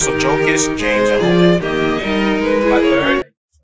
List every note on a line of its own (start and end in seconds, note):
0.00 0.78 D#3
0.00 1.20 D#4
0.00 0.78 G4
0.00 0.79 A#4
0.78 1.19 G#3
0.78 1.58 G#4
0.78 1.20 C5
1.20 1.59 F3
1.20 1.60 F4
1.20 1.60 D5
1.59 1.99 D#3
1.59 2.01 A#3
1.59 2.00 G4
1.59 2.42 D#5
2.01 2.39 G3
2.01 2.62 D#4
2.01 2.62 A#4
2.39 2.77 G#3
2.39 2.82 B4
2.62 3.03 E4
2.62 3.00 G#4
2.77 3.17 A#3
2.77 3.22 C#5
3.00 3.20 C#4
3.00 3.22 F#4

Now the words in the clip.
So Jokic, James, and who? And my third,